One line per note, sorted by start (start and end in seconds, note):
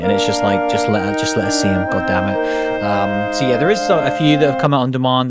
0.00 0.93 A#3
0.00 0.91 D4
0.00 1.86 A#4
0.00 0.93 F5
0.91 3.73 D#4
0.91 1.40 D#4
0.91 2.80 G5
1.41 1.87 D4
1.86 2.32 C4
1.86 4.67 C5
2.32 2.79 A#3
2.80 4.67 G#3
2.80 4.67 F5
3.74 4.21 D4
4.21 4.67 C4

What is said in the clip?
and it's just like just let just let us see them. God damn it! Um, so yeah, there is a few that have come out on demand.